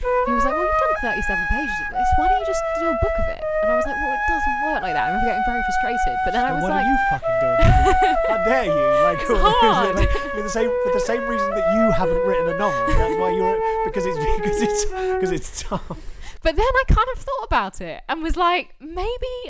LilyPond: \new Staff \with { instrumentName = "flute" } { \time 4/4 \tempo 4 = 125 b'8 cis''8 dis''4 gis''2 | fis''4 e''2 dis''4 | gis''2 fis''2~ | fis''2 g''4 e''4 |
fis''4 e''4 d''4 cis''4~ | cis''2 b'4 cis''4 | e''4 b'4 cis''4 a'4~ | a'4 b'8 a'8 gis'4 fis'4 | }